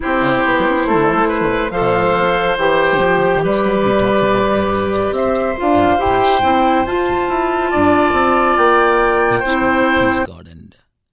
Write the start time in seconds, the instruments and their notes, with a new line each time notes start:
0.00 bassoon C4, clarinet E4, oboe G4, flute C5
0.44 bassoon B3
0.85 bassoon A3, oboe A4
1.28 oboe B4
1.70 bassoon F3, clarinet A4, oboe C5, flute F5
2.57 bassoon E3, clarinet G4, flute G5
2.97 bassoon F3
3.43 bassoon G3, oboe B4, flute D5
5.11 bassoon C4, oboe C5, flute E5
5.57 bassoon D4, clarinet F4, flute F5
5.97 bassoon E4, clarinet G4, flute G5
6.42 bassoon C4, clarinet E4
6.86 bassoon F4, clarinet F4, flute A5
7.29 bassoon E4
7.71 bassoon D4, oboe D5
8.12 bassoon C4
8.57 bassoon A#3, flute G5
9.39 bassoon C4, clarinet E4, oboe C5